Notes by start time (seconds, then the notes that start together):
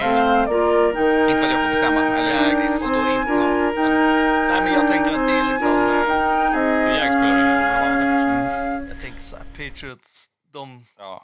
0.00 A3 C4 C5 F5
0.46 A#3 F4 A#4 D5
0.92 D#3 D#4 G5
1.87 D#4
2.34 D4
2.78 C4 C5 G#5
3.25 D4 F4 A#4
3.72 D#4 G5
4.69 D4
5.11 C4 C5 G#5
5.58 D4 F4 A#4
6.06 D#4 G5
6.50 C4 G#4 D#5
6.99 C#4 F5